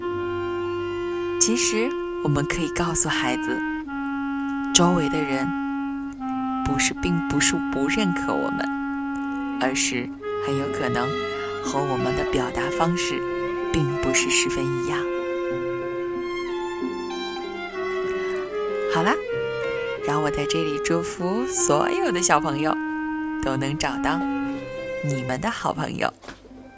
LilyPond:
\new Staff \with { instrumentName = "clarinet" } { \time 4/4 \tempo 4 = 78 f'1 | dis'4 cis'2. | c'4 cis'2.~ | cis'4~ cis'16 gis'2 fis'8.~ |
fis'16 f'2.~ f'8.~ | f'2. fis'4 | gis'4 ais'4 gis'4. fis'8 | f'4 dis'2 cis'4 | }